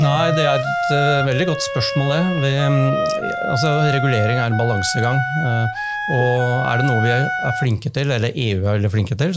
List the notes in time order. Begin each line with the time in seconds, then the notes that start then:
0.00 D#5
0.63 F5
1.28 C#5
2.57 D#5
3.20 F5
4.49 F#5
5.74 G#5
6.38 F#5